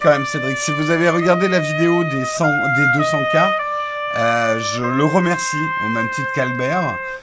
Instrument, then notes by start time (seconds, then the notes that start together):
trumpet
0.00 D5
1.19 D#5
2.42 F5
2.98 D#5
3.58 D5
4.83 C5